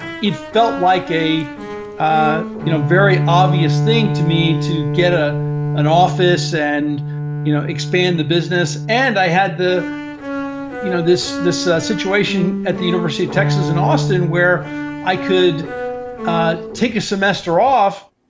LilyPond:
\new Staff \with { instrumentName = "double bass" } { \time 4/4 \tempo 4 = 115 e'8 dis'8 cis'4 d'4 gis4 | a4 d2.~ | d1~ | d1~ |
d2~ d8 d'4 cis'8~ | cis'8 b4 cis'4 d'4 g8~ | g8 a4 d2~ d8 | d'4 cis'4 b4 a4 | }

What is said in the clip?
it felt like a uh, you know very obvious thing to me to get a an office and you know expand the business, and I had the you know this this uh, situation at the University of Texas in Austin where I could uh, take a semester off